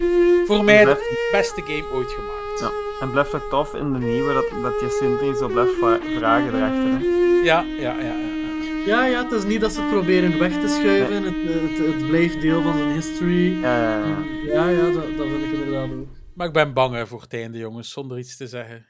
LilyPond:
\new Staff \with { instrumentName = "viola" } { \time 4/4 \tempo 4 = 120 f'4 gis'4 ais'4 gis'4~ | gis'1 | ais'4 gis'2 fis'8 f'8 | dis'8 d'8 c'4 f'4 dis'4~ |
dis'2.~ dis'8 d'8 | dis'4 d'4 dis'2~ | dis'4 d'4 dis'2~ | dis'4 f'4 dis'2 | }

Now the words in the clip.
Voor mij blijft- de beste game ooit gemaakt. Ja. En blijft ook tof in de nieuwe dat, dat je Sindri zo blijft vra- vragen erachter, hè? Ja, ja, ja. ja, ja. Ja, ja, het is niet dat ze het proberen weg te schuiven. Het, het, het blijft deel van zijn history. Ja, ja, ja. Mm, Ja, ja, dat, dat vind ik inderdaad ook. Maar ik ben bang hè, voor het einde, jongens, zonder iets te zeggen.